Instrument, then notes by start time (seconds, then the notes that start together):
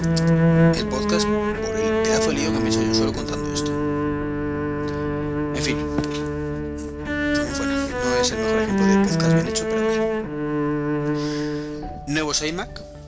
cello
0.00 E3
0.76 G#3
1.55 A3
2.32 A2
3.15 D3
7.06 D4
7.49 C#4
7.91 B3
8.31 A3
8.68 G3
9.09 E3
9.45 A3
10.25 D3